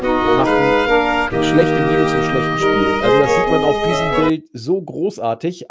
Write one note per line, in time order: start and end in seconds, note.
0.00 0.21 B3
0.00 0.87 D#4
0.00 0.44 F#4
0.00 0.45 D#5
0.25 0.46 A#3
0.44 0.86 G#3
0.44 0.86 B4
0.44 1.31 F5
0.86 1.29 A#3
0.86 1.28 D4
0.86 1.29 A#4
1.28 2.59 D#3
1.28 2.57 A#3
1.28 2.58 G4
1.28 3.87 D#5
2.59 3.01 G3
2.59 3.01 D#4
2.59 3.02 A#4
3.01 3.22 G#3
3.01 4.30 G#4
3.01 3.23 C5
3.25 3.46 A#3
3.25 3.46 C#5
3.46 3.66 C4
3.46 4.11 D#5
3.66 3.87 G#3
3.87 4.10 C#4
3.87 4.30 E5
4.10 4.30 B3
4.10 4.21 C#5
4.21 4.30 B4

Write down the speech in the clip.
machen schlechte Miene zum schlechten Spiel. Also das sieht man auf diesem Bild so großartig.